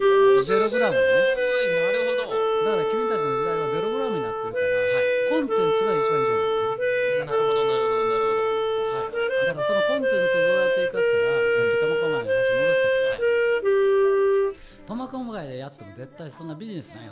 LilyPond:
\new Staff \with { instrumentName = "clarinet" } { \time 4/4 \tempo 4 = 132 g'4 a'8 b'8 c''4 b'4~ | b'4 a'2.~ | a'2 b'2 | a'2. b'4 |
a'1 | ais'8 c''8 d''4 c''2 | ais'2. c''4~ | c''4 ais'4 g'2 | }